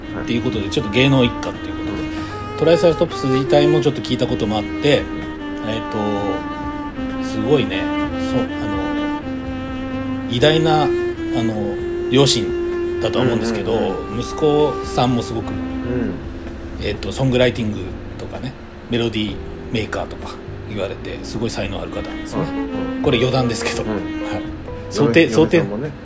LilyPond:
\new Staff \with { instrumentName = "viola" } { \time 4/4 \tempo 4 = 78 dis'4 d'4 dis'4 gis'4 | g'8 f'8 dis'2 d'4~ | d'4 c'4 d'8 c'8 d'4 | c'4. f'4 e'8 f'4~ |
f'2 g'2 | c'4 f'2.~ | f'1~ | f'8 dis'8 cis'8 c'8 ais4 dis'4 | }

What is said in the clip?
はい。っていうことでちょっと芸能一家っていうことで、トライセラトップス自体もちょっと聞いたこともあってえっ、とすごいね。そあの偉大なあの両親だとは思うんですけど、うんうん息子さんもすごく、うん。えっとソングライティングとかねメロディーメーカーとか言われてすごい才能ある方なんですよね、これ余談ですけど、うん。うんはい、想定嫁想定。ね